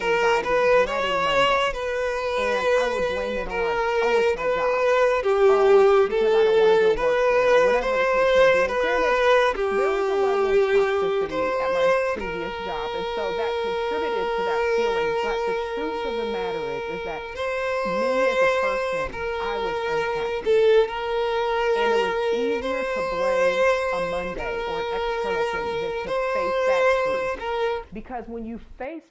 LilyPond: \new Staff \with { instrumentName = "violin" } { \time 4/4 \tempo 4 = 69 ais'8 b'8 cis''4 b'2 | ais'4 b'4 g'4 a'4 | b'4 c''4 b'4 g'4~ | g'4 c''4 ais'2~ |
ais'1 | c''2 ais'4. a'8 | ais'2 c''2 | ais'2 c''4. ais'8 | }